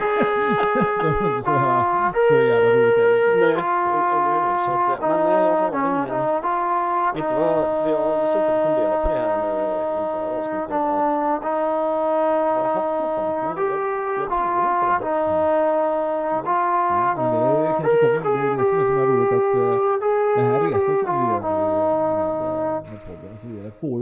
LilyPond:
\new Staff \with { instrumentName = "trombone" } { \time 4/4 \tempo 4 = 84 gis'2 f'4 ais'4~ | ais'4 f'2 dis'4 | cis'8 dis'8 f'4 dis'2~ | dis'2. d'4 |
dis'2. g'4 | f'4 dis'2 f'4 | dis'4 ais'8 gis'8 g'2 | gis'4 g'8 f'8 dis'2 | }